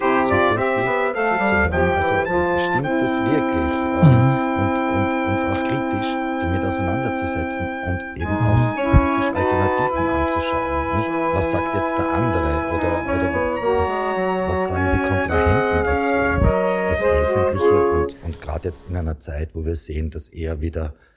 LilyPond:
<<
  \new Staff \with { instrumentName = "trumpet" } { \time 4/4 \tempo 4 = 106 c''8 d''8 e''4 f''4 g''4 | a''4 g''2.~ | g''1~ | g''2~ g''8 gis''4.~ |
gis''8 a''4 gis''2~ gis''8~ | gis''1 | ais''2 gis''4 fis''4 | f''4 dis''2 cis''4 | }
  \new Staff \with { instrumentName = "saxophone" } { \time 4/4 g'4 c''2.~ | c''1~ | c''1~ | c''2.~ c''8 cis''8~ |
cis''8 b'2.~ b'8~ | b'2. cis''4~ | cis''2. dis''4 | cis''2 c''4 gis'4 | }
  \new Staff \with { instrumentName = "saxophone" } { \time 4/4 e'8 f'8 g'4 a'4 g'4 | f'4 e'2.~ | e'1~ | e'2~ e'8 dis'4 e'8~ |
e'8 fis'4 e'2~ e'8~ | e'1 | fis'2. gis'4~ | gis'4 ais'4 gis'8 fis'8 f'4 | }
  \new Staff \with { instrumentName = "bassoon" } { \time 4/4 c4 c'8 b8 a8 g8 f8 e8 | f4 c'2.~ | c'1~ | c'2~ c'8 gis4 cis'8~ |
cis'8 dis'4 e'2 e8~ | e8 e'2 dis'8 cis'8 b8 | ais8 gis8 fis4 cis'4 c'4 | cis'4 fis4 gis4 cis4 | }
>>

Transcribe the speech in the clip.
subversiv zuzuhören. Also stimmt das wirklich? Ähm, mhm. und, und uns auch kritisch damit auseinanderzusetzen und eben mhm. auch äh, sich Alternativen anzuschauen. Nicht, was sagt jetzt der andere oder, oder was sagen die Kontrahenten dazu? Das Wesentliche und, und gerade jetzt in einer Zeit, wo wir sehen, dass eher wieder